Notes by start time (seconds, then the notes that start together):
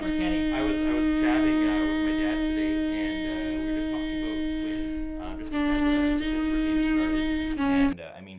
0.01 D#4
5.51 D4
6.20 D#4
7.57 C#4